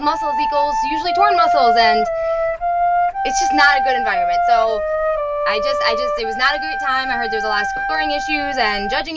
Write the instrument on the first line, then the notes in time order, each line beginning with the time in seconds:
flute
0.00 A5
1.03 F5
2.05 E5
2.59 F5
3.13 G5
4.13 F5
4.66 D#5
5.16 D5
6.21 G5